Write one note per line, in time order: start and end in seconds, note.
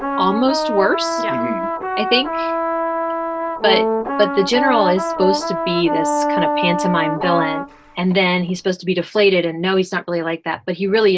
0.00 0.45 C#4
0.46 0.90 D#4
0.90 1.81 E4
1.81 2.24 F#4
2.24 3.60 E4
3.60 4.05 A3
4.07 4.52 C#4
4.53 4.96 D4
4.96 5.18 E4
5.18 5.40 D4
5.40 5.85 E4
5.85 7.20 D4
7.22 7.67 C#4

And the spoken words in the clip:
almost worse. Yeah. Mhm. I think. But but the general is supposed to be this kind of pantomime villain, and then he's supposed to be deflated and no, he's not really like that, but he really